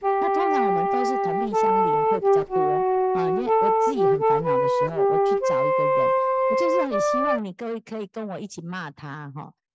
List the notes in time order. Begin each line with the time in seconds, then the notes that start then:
0.01 G4
1.50 A4
2.19 G4
2.47 F#4
3.44 A4
3.93 G4
4.17 A4
4.41 B4
4.92 G4
5.40 C5
6.90 D5